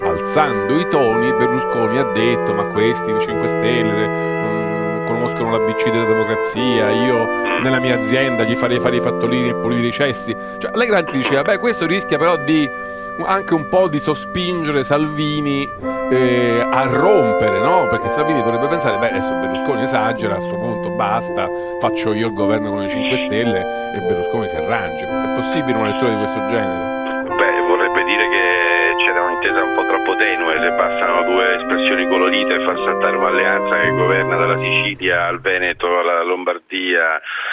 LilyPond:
<<
  \new Staff \with { instrumentName = "trumpet" } { \time 4/4 \tempo 4 = 55 d''2. e''4~ | e''4 c''4 d''4 e''4 | d''1~ | d''2~ d''8 e''4 f''8~ |
f''8 g''2 a''4.~ | a''4. g''2~ g''8~ | g''4 a''2 g''4 | f''4 dis''4 d''8 c''4. | }
  \new Staff \with { instrumentName = "horn" } { \time 4/4 b'4 a'8 b'4 a'8 b'4~ | b'4 a'4 g'8 f'8 e'4 | a'4 g'2.~ | g'2.~ g'8 c''8~ |
c''8 d''4 c''2~ c''8~ | c''8 d''4. c''2~ | c''1 | d''4 c''4 b'4 g'4 | }
  \new Staff \with { instrumentName = "trombone" } { \time 4/4 g'4 a'4 gis'8 a'8 gis'4~ | gis'4 e'4 d'4 c'4~ | c'4 b2.~ | b2~ b8 c'4. |
f'4. e'4 f'4.~ | f'2. e'4~ | e'4 f'2 g'4~ | g'2 f'8 dis'4. | }
  \new Staff \with { instrumentName = "tuba" } { \time 4/4 g4 fis4 f4 e4~ | e4 a4 b4 c'4 | f4 g2.~ | g2~ g8 c'4 a8~ |
a8 ais4 c'4 f4 f'8 | e'8 d'8 c'8 ais8 a8 ais8 c'4~ | c'4 f'2 e'4 | b4 c'4 g4 c4 | }
>>